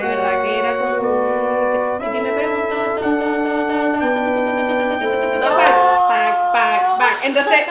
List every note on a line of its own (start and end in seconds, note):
0.00 1.00 A#3
0.00 2.00 F#4
0.00 1.02 C#5
0.00 1.00 F#5
1.00 1.99 B3
1.00 2.02 B4
1.00 1.99 D5
1.99 2.99 C#4
1.99 3.00 E4
1.99 4.00 A4
1.99 2.99 E5
3.01 5.01 D4
3.01 4.01 D4
3.01 4.00 F#5
4.00 4.99 B3
4.00 5.00 B4
4.00 5.50 G5
4.99 5.99 A3
4.99 5.51 E4
4.99 6.00 C5
5.50 6.01 F#4
5.50 6.00 A5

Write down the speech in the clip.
verdad que era como un... Titi me preguntó, entonces,